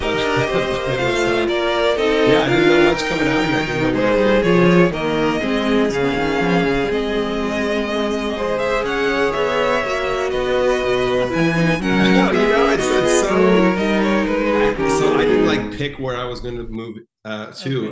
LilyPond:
<<
  \new Staff \with { instrumentName = "violin" } { \time 4/4 \tempo 4 = 122 dis''2 f''4 d''4 | dis''4 f''4 g''2 | c''4 cis''4 dis''2 | f''2 dis''2~ |
dis''4. e''8 fis''4 e''4~ | e''4 dis''2 gis''4 | fis''4 e''4 dis''4 cis''4 | dis''8 cis''8 b'4 ais'8 gis'4. | }
  \new Staff \with { instrumentName = "violin" } { \time 4/4 ais'4 c''2 ais'4 | a'4 ais'2. | gis'2 ais'4 gis'4~ | gis'1~ |
gis'4 c''4 cis''2~ | cis''4 b'2. | ais'4 gis'4 fis'8 gis'8 ais'4~ | ais'4. gis'8 g'4 dis'4 | }
  \new Staff \with { instrumentName = "viola" } { \time 4/4 g'2 f'2 | dis'4 f'4 dis'2~ | dis'4 f'4 ais4 c'4 | cis'2 c'2~ |
c'4 gis'2. | fis'2. e'8 dis'8 | cis'4 b8 cis'8 dis'8 f'8 fis'8 e'8 | dis'2 cis'8 b4. | }
  \new Staff \with { instrumentName = "cello" } { \time 4/4 dis'8 d'8 c'8 ais8 a4 ais4 | c'4 d'4 dis'4 dis4 | gis8 g8 f4 dis4 gis4 | cis8 dis8 f8 cis8 gis2~ |
gis2 cis'4 b4 | ais4 b4 b,4 e4 | fis4 gis8 ais8 b4 fis4 | g4 gis4 dis4 gis,4 | }
>>